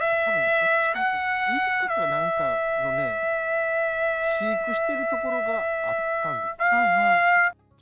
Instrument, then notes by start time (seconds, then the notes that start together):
trumpet
0.00 E5
0.94 F#5
1.88 E5
6.58 F5